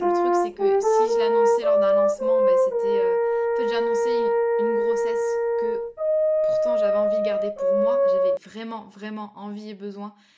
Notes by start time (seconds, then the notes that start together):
0.00 F4
0.58 G4
0.83 A4
1.07 A#4
1.62 D5
2.19 C5
2.71 A#4
5.97 D#5
7.57 C#5